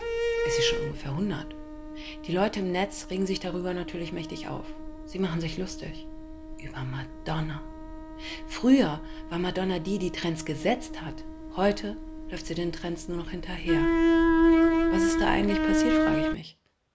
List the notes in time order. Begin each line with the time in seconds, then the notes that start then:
0.00 A#4
0.91 D#4
13.66 E4
15.46 D#4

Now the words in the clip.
ist sie schon ungefähr 100. Die Leute im Netz regen sich darüber natürlich mächtig auf. Sie machen sich lustig. Über Madonna. Früher war Madonna die, die Trends gesetzt hat. Heute läuft sie den Trends nur noch hinterher. Was ist da eigentlich passiert, frage ich mich.